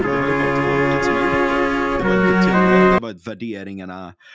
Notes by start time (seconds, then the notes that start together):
0.00 C#3 F4 G#4 C#5
1.00 C#4
2.00 F#3 F#4 A#4
2.51 C5 D#5